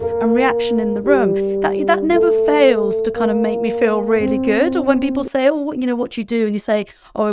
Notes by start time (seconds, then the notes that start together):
0.00 A#3
1.03 G3
2.11 A3
3.13 A#3
4.19 C4